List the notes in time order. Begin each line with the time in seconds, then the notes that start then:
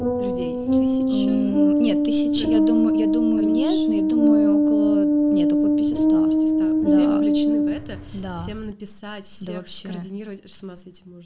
0.00 B3
0.66 C4
1.52 D4
2.43 D#4
4.16 D4
5.94 D#4
6.84 D4